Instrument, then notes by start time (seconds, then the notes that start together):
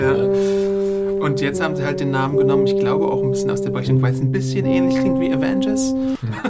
tuba
0.00 G3
1.51 F#3
2.31 G3
3.85 C3
4.62 C4